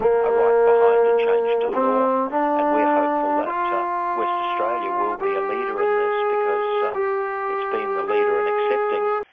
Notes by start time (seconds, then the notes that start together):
0.00 A#3
1.73 C4
2.30 D4
3.45 F4
5.20 G4
5.77 G#4
6.94 G4
8.07 G#4